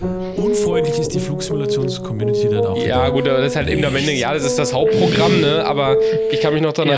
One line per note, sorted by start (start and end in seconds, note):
0.01 0.36 F#3
0.36 0.72 G#3
0.72 1.08 A#3
1.13 1.48 F#3
1.48 1.79 G#3
1.79 2.16 F#3
2.19 2.55 G#3
2.55 2.91 A#3
2.92 3.66 B3
3.67 4.40 F#3
4.40 4.77 B3
4.77 5.11 A3
5.11 5.84 G#3
5.84 6.58 A3